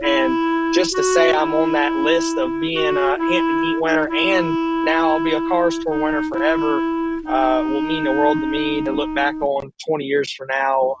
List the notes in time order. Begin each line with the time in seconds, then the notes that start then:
0.01 E4
0.91 F#4
1.36 E4
2.72 F#4
3.16 E4
3.82 D#4
4.07 E4
5.87 D#4
6.31 E4
7.22 D#4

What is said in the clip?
And just to say I'm on that list of being a Hampton Heat winner and now I'll be a Cars Tour winner forever uh, will mean the world to me to look back on 20 years from now,